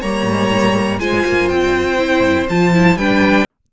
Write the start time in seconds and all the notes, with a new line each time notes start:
0.00 G3 A#3 C#5 A#5
0.99 G#3 F4 C5 G#5
1.25 A#3
1.48 C4 G5
1.98 E4
2.49 F3 F4 A5
2.73 E4
2.96 G3 D4 B4 G5